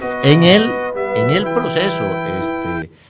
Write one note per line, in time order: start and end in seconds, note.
0.00 0.94 B3
0.00 0.93 F#4
0.00 2.82 B4
0.00 0.94 D#5
0.93 1.18 G3
0.93 1.40 B3
0.93 1.42 E5
1.20 1.42 F#3
1.42 2.36 E3
1.42 2.82 E4
1.42 2.82 G5
2.38 2.82 E4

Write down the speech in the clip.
en el, en el proceso este,